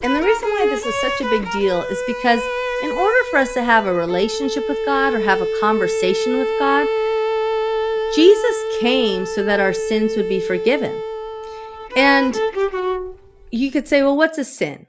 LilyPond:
\new Staff \with { instrumentName = "violin" } { \time 4/4 \tempo 4 = 146 b'8 ais'8 gis'4 cis''4 b'8 ais'8 | b'1~ | b'2 a'2~ | a'1~ |
a'1~ | a'1~ | a'1~ | a'4 b'4 a'8 g'8 fis'4 | }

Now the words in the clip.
And the reason why this is such a big deal is because in order for us to have a relationship with God or have a conversation with God, Jesus came so that our sins would be forgiven. And you could say, well, what's a sin?